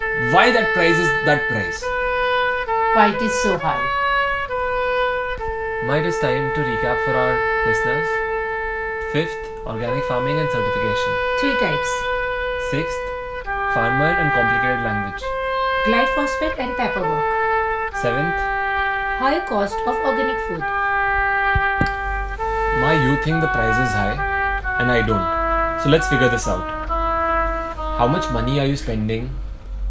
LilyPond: \new Staff \with { instrumentName = "oboe" } { \time 4/4 \tempo 4 = 67 a'2 b'4 a'8 b'8 | cis''4 b'4 a'2~ | a'2. b'4~ | b'2. g'4~ |
g'4 c''4. b'8 a'4 | g'2 a'4 g'4~ | g'4 a'4 fis'4 g'8 fis'8 | e'4 fis'8 dis'8 e'4 dis'4 | }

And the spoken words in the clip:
why that price is that price. Why it is so high. Might is time to recap for our listeners. Fifth, organic farming and certification. Three types. Sixth, farmer and complicated language. Glyphosate and paperwork. Seventh, High cost of organic food. My, you think the price is high, and I don't. So let's figure this out. How much money are you spending